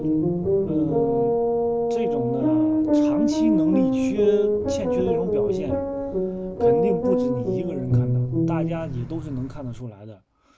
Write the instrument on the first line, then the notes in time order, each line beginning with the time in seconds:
tuba
0.00 D#3
0.21 F3
0.44 G3
0.65 D#3
0.90 A#3
2.41 D#4
2.87 D4
3.31 D#4
3.72 C4
4.16 G#3
4.64 C#4
4.83 B3
5.05 A#3
5.25 G#3
5.46 F#3
5.69 C#4
6.12 F#3
6.59 A#3
7.02 B3
7.45 F#3
7.90 B2
8.32 E3